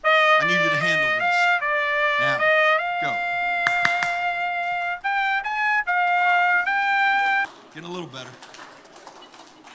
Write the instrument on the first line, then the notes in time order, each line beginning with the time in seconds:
trumpet
0.03 D#5
0.41 D5
0.81 D#5
1.20 F5
1.60 D5
2.39 D#5
2.78 F5
5.03 G5
5.43 G#5
5.86 F5
6.65 G5